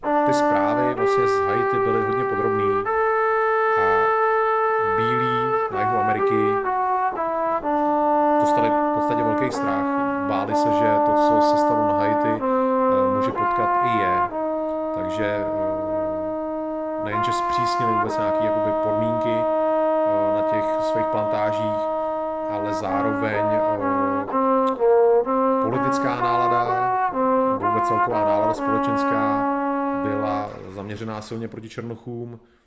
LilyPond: \new Staff \with { instrumentName = "trombone" } { \time 4/4 \tempo 4 = 63 d'4 g'2 a'4~ | a'2 fis'8 g'8 fis'8 e'8 | d'2 cis'4 d'4~ | d'4 c'4 f'4 dis'4~ |
dis'2 f'4 dis'4~ | dis'1 | cis'8 dis'8 cis'8 c'8 ais8 c'8 cis'8 f'8 | fis'8 c'8 f'8 dis'8 cis'2 | }